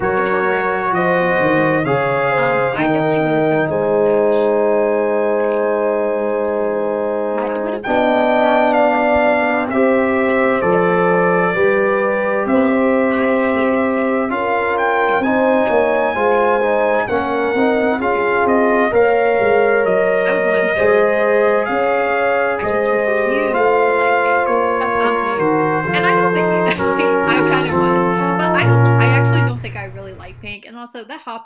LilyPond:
<<
  \new Staff \with { instrumentName = "trumpet" } { \time 4/4 \tempo 4 = 65 cis''4 dis''4 f''4 g''4 | gis''1~ | gis''8 g''4 f''4 e''4 d''8~ | d''4. e''2 f''8 |
g''8 gis''2 fis''4 f''8 | dis''8 f''4 dis''2 f''8~ | f''8 dis''4 f''4 cis''4 c''8~ | c''4 ais'4 a'4 ais'4 | }
  \new Staff \with { instrumentName = "horn" } { \time 4/4 ais'4 c''4 cis''8 c''8 ais'4 | c''1~ | c''8 dis''4 d''4 c''4.~ | c''8 b'4 c''2 ais'8~ |
ais'8 c''8 cis''8 c''4 ais'4 gis'8~ | gis'8 cis''2 c''4 cis''8~ | cis''8 c''2~ c''8 ais'4 | a'4 ais'8 fis'8 f'2 | }
  \new Staff \with { instrumentName = "trombone" } { \time 4/4 fis'2 gis'4 dis'4~ | dis'1~ | dis'8 d'2 g'4 a'8~ | a'8 g'2. f'8~ |
f'8 dis'4 f'8 dis'8 cis'8 dis'8 f'8~ | f'8 ais'2 gis'4.~ | gis'4 g'8 f'2 fis'8 | f'8 dis'8 cis'4 c'8 cis'16 dis'16 cis'4 | }
  \new Staff \with { instrumentName = "tuba" } { \time 4/4 fis4 f8 dis8 cis4 dis4 | gis1~ | gis8 b2 c'4 f8~ | f8 g4 c'2 cis'8~ |
cis'8 c'8 ais8 gis4 ais8 c'8 cis'8 | c'8 ais8 gis8 fis4 gis4 cis'8~ | cis'8 gis4 a4 ais4 dis8 | f4 fis8 dis8 f4 ais,4 | }
>>